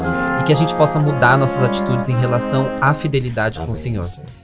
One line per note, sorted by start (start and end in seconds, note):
0.00 1.55 F3
0.00 0.50 C4
0.00 0.51 F4
0.00 1.02 G#4
0.50 1.02 A#3
0.50 1.03 D#4
1.02 3.09 G#3
1.02 2.08 C#4
1.02 2.05 F4
1.55 2.06 G3
2.06 3.10 G#3
2.06 3.12 C4
2.06 3.14 D#4